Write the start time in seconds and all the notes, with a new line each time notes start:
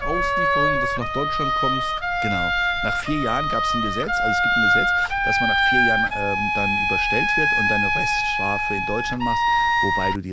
0.00 C#5
1.00 D#5
2.01 F5
3.05 D#5
4.07 F5
5.09 G5
6.10 G#5
9.19 A#5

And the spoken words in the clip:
Auslieferung, dass du nach Deutschland kommst? Genau. Nach vier Jahren gab es ein Gesetz, also es gibt ein Gesetz, dass man nach vier Jahren ähm, dann überstellt wird und deine Reststrafe in Deutschland machst, wobei du die